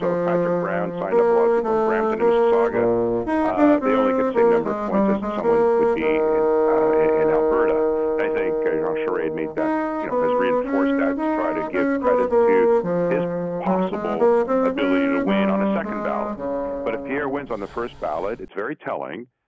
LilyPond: \new Staff \with { instrumentName = "bassoon" } { \time 4/4 \tempo 4 = 110 f2 ais4 a4 | ais4 ais,4 dis'8 d'8 c'4 | ais8 gis8 g8 gis8 ais4 dis4~ | dis1~ |
dis4. dis'4 b4 cis'8~ | cis'8 dis'4 cis'8 b8 ais4 f8~ | f4 fis8 gis8 ais8 c'8 cis'4 | g4 gis4 cis2 | }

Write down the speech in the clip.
So if Patrick Brown signed up a lot of people in Brampton and Mississauga, uh, they only get the same number of points as someone would be in uh, in Alberta. And I think uh, Jean Charest made that you know has reinforced that to try to give credit to his possible ability to win on a second ballot. But if Pierre wins on the first ballot, it's very telling